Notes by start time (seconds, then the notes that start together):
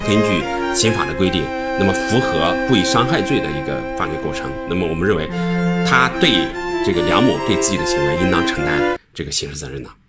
0.00 G#3 G#4 C5 D#5
0.38 C#4 F4 A#4 F5
0.61 G5
0.79 C4 C5 G#5
1.22 E4 G5
5.28 F3 A4 F5
6.08 C4 E4 G5
6.51 F4 A5
6.72 E4
6.91 D4 D5 A#5
7.32 E4 G4 C5
7.75 F4 A5
8.14 C4 E4 G5
8.56 D4 F4 F5
8.77 B4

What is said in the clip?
根据刑法的规定，那么符合故意伤害罪的一个犯罪构成，那么我们认为，他对这个梁某对自己的行为应当承担这个刑事责任的。